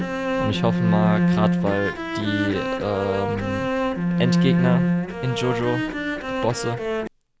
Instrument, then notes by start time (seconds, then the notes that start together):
cello
0.00 C4
0.53 F3
1.69 F4
1.96 E4
2.24 D4
2.53 C4
2.81 A#3
3.40 C4
3.96 F3
5.10 A#3
5.63 D#4
5.92 D4
6.21 C4
6.51 A#3
6.78 A3